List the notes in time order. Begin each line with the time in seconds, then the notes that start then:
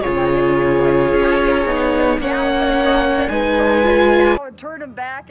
0.00 C#3 F4 G#4 C#5
1.12 C#4
1.65 B3 D#4
2.18 A#3 C#4 C#5 F#5
3.28 G#3 D#4 B4 G#5
3.84 F4